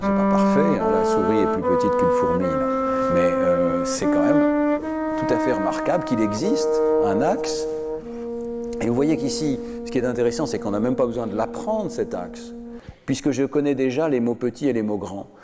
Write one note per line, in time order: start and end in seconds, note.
0.01 0.78 G3
0.78 1.58 A3
1.61 2.39 B3
2.39 3.99 C4
4.00 4.80 D4
4.80 6.40 D#4
6.40 8.00 D#3
8.00 12.80 A#3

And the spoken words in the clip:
C'est pas parfait. Hein, la souris est plus petite qu'une fourmi, mais euh, c'est quand même tout à fait remarquable qu'il existe un axe. Et vous voyez qu'ici, ce qui est intéressant, c'est qu'on n'a même pas besoin de l'apprendre cet axe puisque je connais déjà les mots petits et les mots grands.